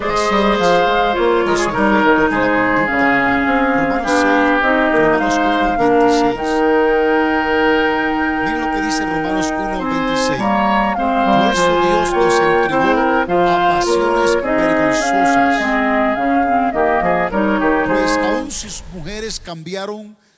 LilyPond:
<<
  \new Staff \with { instrumentName = "flute" } { \time 4/4 \tempo 4 = 104 dis''4 f''4 cis''2 | c''4 f''2. | dis''4 f''2 g''4~ | g''1~ |
g''4 gis''4 ais''4 f''4 | gis''4 g''2 f''4 | cis''4 dis''4 f''4 dis''4 | f''4 dis''4 cis''4 c''4 | }
  \new Staff \with { instrumentName = "oboe" } { \time 4/4 c''2~ c''8 ais'16 gis'16 ais'4 | gis'2. g'4~ | g'4 c''4 ais'2~ | ais'1~ |
ais'4 c''4 cis''4 c''4~ | c''4 cis''4 c''8 ais'8 c''4 | ais'4 gis'2.~ | gis'4 g'8 gis'8 ais'8 g'8 gis'4 | }
  \new Staff \with { instrumentName = "clarinet" } { \time 4/4 gis'2 f'4 dis'4~ | dis'4 cis'2 d'4 | dis'2 d'4 dis'4~ | dis'1~ |
dis'2 ais4 c'4 | f'2 e'4 f'4~ | f'4 dis'4 cis'4 c'4 | cis'8 c'8 ais4 dis'2 | }
  \new Staff \with { instrumentName = "bassoon" } { \time 4/4 gis8 g8 f8 gis8 ais8 gis8 g8 dis8 | gis4 cis4 c'4 b4 | c'8 ais8 gis4 ais4 dis4~ | dis1 |
dis'4 c'4 g4 gis8 g8 | f4 ais4 c'4 f4 | ais4 c'4 cis'4 gis4 | cis4 dis8 f8 g8 dis8 gis4 | }
>>